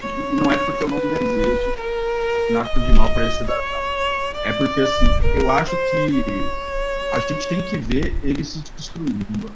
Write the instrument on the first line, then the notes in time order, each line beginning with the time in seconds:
violin
0.00 C#5
0.90 B4
1.76 A#4
2.63 D#5
3.47 C#5
4.34 D5
5.22 A#4
5.66 C5
6.11 C#5